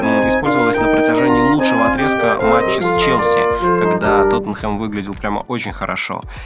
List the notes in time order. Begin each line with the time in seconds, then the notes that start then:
0.00 C4 D#4 C5 G#5
0.43 D4 F4 A#4 F5
0.73 D#4 G5
1.15 D4 A#5
1.27 F4
1.56 C4 D#4 C5 G#5
1.75 F4 D5
1.96 G4 D#5 G5
2.18 A#3 D5
2.37 A3 C4 C5 F5
2.58 A#4 D#5
2.65 G3
2.79 F3 F4 A4 F5
3.00 D#5
3.17 A#3 A#4 D5
3.60 F3 A4 C5
3.83 D#4
4.01 G3 D4 G4 A#4